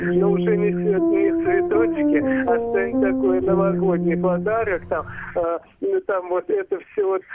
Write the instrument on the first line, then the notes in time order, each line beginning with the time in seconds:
tuba
0.00 F3
0.96 E4
1.46 F4
1.73 E4
1.96 D4
2.21 C4
2.45 A#3
2.92 C4
3.46 F3